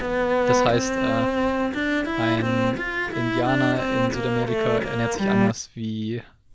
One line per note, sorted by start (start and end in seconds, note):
0.00 0.69 B3
0.69 1.73 C4
1.74 2.05 D4
2.05 2.39 E4
2.41 2.76 C4
2.76 3.11 F4
3.11 3.45 E4
3.45 3.77 D4
3.77 4.11 C4
4.13 4.47 A#3
4.47 4.81 A3
4.83 5.18 A#3
5.18 5.50 G3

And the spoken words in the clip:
Das heißt, äh, ein Indianer in Südamerika ernährt sich anders wie